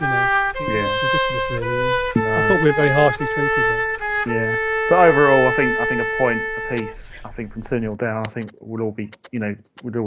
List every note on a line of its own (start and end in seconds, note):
0.00 0.54 G4
0.54 1.61 C5
1.61 2.14 B4
2.15 2.67 A4
2.67 3.18 G#4
3.18 3.98 A4
4.00 4.26 G#4
4.27 6.95 A4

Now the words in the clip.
You know, it- Yeah. it's ridiculous. Really, It's- no. I thought we were very harshly treated there. Yeah, but overall, I think I think a point apiece. I think from two 0 down, I think we'll all be, you know, we'd all